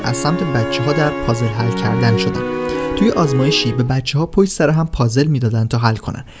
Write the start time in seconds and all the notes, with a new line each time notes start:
0.00 C#3 C#4 F4 C#5
1.55 F#3 F#4 A#4
2.33 D#3 B3 B4
2.72 C#4
3.07 B2 D#4 G#4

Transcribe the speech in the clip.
از سمت بچه ها در پازل حل کردن شدن توی آزمایشی به بچه ها پشت سر هم پازل می‌دادن تا حل کنن.